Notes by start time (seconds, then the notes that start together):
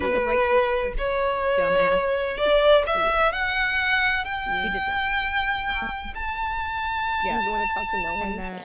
0.00 B4
0.98 C#5
2.37 D5
2.86 E5
3.32 F#5
4.24 G5
6.14 A5